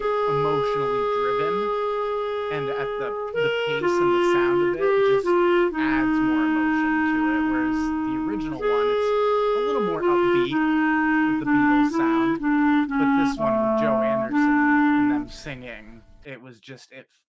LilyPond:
\new Staff \with { instrumentName = "clarinet" } { \time 4/4 \tempo 4 = 126 gis'1~ | gis'2. ais'4 | f'2 g'4 f'4 | dis'1~ |
dis'2 gis'2~ | gis'4 f'4 dis'2 | d'4 e'4 d'4 cis'4 | a2 d'2 | }